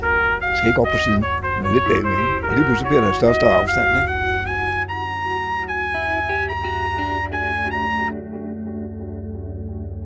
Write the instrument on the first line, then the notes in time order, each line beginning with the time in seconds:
trumpet
0.02 A#4
0.41 F5
0.83 D#5
1.21 C#5
1.42 C5
1.62 C#5
2.03 C5
2.42 A#4
2.83 C#5
3.26 D#5
3.67 F5
4.07 F#5
4.46 G#5
4.87 A#5
5.67 G#5
6.48 A#5
7.31 G#5
7.70 A#5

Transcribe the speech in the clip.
Du skal ikke op på siden, men lidt bagved. Ikke? Og lige pludselig bliver der større og større afstand. Ikke?